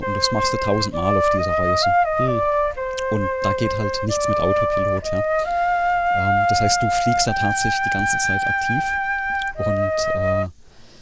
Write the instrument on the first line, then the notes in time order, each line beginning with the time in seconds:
flute
0.01 C5
0.92 D5
1.37 D#5
1.82 F5
2.05 D#5
2.27 D5
2.76 C5
4.08 D5
5.02 D#5
5.44 F5
7.25 G5
9.55 D#5